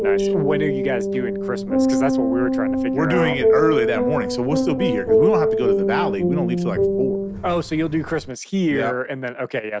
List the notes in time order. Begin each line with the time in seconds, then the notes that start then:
0.00 G3
1.69 C4
3.09 B3
3.40 A3
3.94 B3
4.50 C4
4.78 B3
5.06 A3
5.62 G3
6.18 F3
6.74 G3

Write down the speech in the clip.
Nice. When are you guys doing Christmas? Because that's what we were trying to figure We're out. doing it early that morning. So we'll still be here because we don't have to go to the valley. We don't leave till like four. Oh, so you'll do Christmas here, and then okay, yeah.